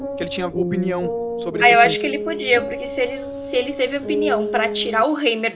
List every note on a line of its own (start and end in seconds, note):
0.00 0.50 C#4
0.53 1.00 F3
1.00 1.51 A#3
1.51 2.52 G#3
2.53 4.03 C#4
4.03 5.04 G#3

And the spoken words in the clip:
Que ele tinha opinião sobre Ah, esse eu assunto. acho que ele podia, porque se ele, se ele teve opinião pra tirar o Heimer